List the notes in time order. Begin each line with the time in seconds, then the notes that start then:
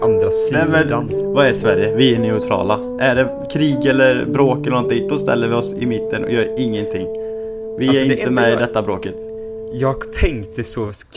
0.00 A3
0.52 D3
1.07 G3
1.61 A3
2.14 B3
3.20 C#4
3.70 D4
4.23 D3
4.79 G3
5.83 A3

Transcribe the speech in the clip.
andra Nej, sidan. men- Vad är Sverige? Vi är neutrala. Är det krig eller bråk eller någonting, då ställer vi oss i mitten och gör ingenting. Vi Alltså, är inte med i jag- detta bråket. Jag tänkte så,